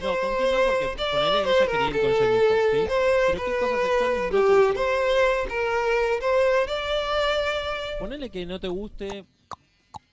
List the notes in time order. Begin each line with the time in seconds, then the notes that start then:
0.00 C5
0.97 D5
1.44 C5
1.67 A#4
1.92 A4
2.88 C5
3.37 B4
4.31 G4
4.75 C5
5.49 A#4
6.20 C5
6.67 D5